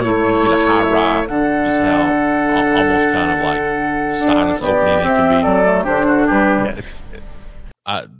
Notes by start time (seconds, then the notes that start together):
0.00 A3 E4 C#5
0.83 E5
1.27 D3 D4 A4 F#5
4.19 D4
4.59 B3 G4 D5
5.01 C4 E5
5.42 F#3 A4 D5
5.63 A3
5.83 D3 D4 G4 C5
6.07 F#4
6.26 G3 G4 B4